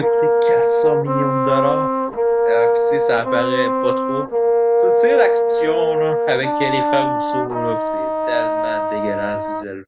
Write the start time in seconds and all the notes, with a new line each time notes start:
0.00 A#3
1.05 C4
2.14 A#3
3.21 C4
4.28 A#3
6.41 D4
7.53 D#4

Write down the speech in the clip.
a coûté 400 millions de dollars. Euh, puis tu sais, ça apparaît pas trop. C'est une série d'action, là, avec euh, les frères Rousseau, là, c'est tellement dégueulasse visuellement.